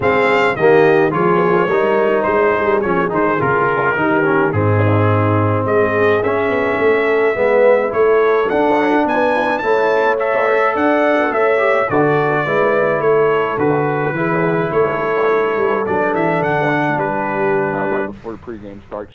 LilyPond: <<
  \new Staff \with { instrumentName = "trumpet" } { \time 4/4 \tempo 4 = 106 f''4 dis''4 cis''2 | c''4 cis''8 c''8 ais'2 | gis'2 dis''4 e''4~ | e''2 cis''4 fis''4 |
gis''4 a''4 e''4 fis''4 | e''4 d''2 cis''4 | b'2 cis''2 | d''8 e''8 fis''4 b'2 | }
  \new Staff \with { instrumentName = "horn" } { \time 4/4 gis'4 g'4 gis'4 ais'4 | gis'2. g'4 | dis'2 gis'2 | a'4 b'4 a'2 |
b'4 cis''2 d''4 | cis''4 a'4 b'4 a'4~ | a'4 gis'4 a'2~ | a'2 g'2 | }
  \new Staff \with { instrumentName = "trombone" } { \time 4/4 c'4 ais4 f'4 dis'4~ | dis'4 cis'8 dis'8 f'4 dis'8 cis'8 | c'2. cis'4~ | cis'4 b4 e'4 d'4~ |
d'4 e'4 a'2~ | a'8 g'8 fis'4 e'2 | fis'4 e'2. | d'1 | }
  \new Staff \with { instrumentName = "tuba" } { \time 4/4 cis4 dis4 f4 g4 | gis8 g8 f8 dis8 cis4 dis4 | gis,2 gis4 cis'8 b8 | a4 gis4 a4 d'4 |
b4 a2 d'4 | a4 d4 gis4 a4 | d4 e4 a4. g8 | fis8 e8 d4 g2 | }
>>